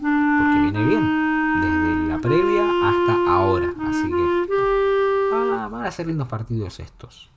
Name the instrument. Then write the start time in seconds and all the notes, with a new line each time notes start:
clarinet
0.00 D4
0.72 D#4
2.23 F4
3.75 D#4
4.08 F4
4.47 G4